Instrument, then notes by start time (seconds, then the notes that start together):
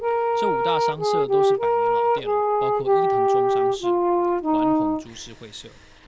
saxophone
0.00 A#4
0.97 G#4
1.26 G4
1.57 A#4
2.22 G#4
2.82 G4
3.78 F4
4.40 D#4